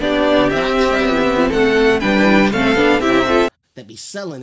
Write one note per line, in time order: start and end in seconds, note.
0.00 0.50 B3
0.00 0.50 D4
0.00 1.48 G4
0.00 0.50 D5
0.50 2.00 C4
0.50 0.99 C4
0.50 1.50 E5
0.99 1.49 B3
1.48 2.02 A3
1.48 1.98 A4
1.48 1.99 F#5
1.99 2.52 G3
1.99 2.50 D4
1.99 2.50 B4
1.99 2.49 G5
2.51 2.75 A3
2.51 2.76 C4
2.51 3.00 A4
2.51 3.00 F5
2.75 3.00 B3
2.75 3.01 D4
3.00 3.48 C4
3.00 3.26 E4
3.00 3.25 G4
3.00 3.48 E5
3.28 3.48 F4
3.28 3.48 A4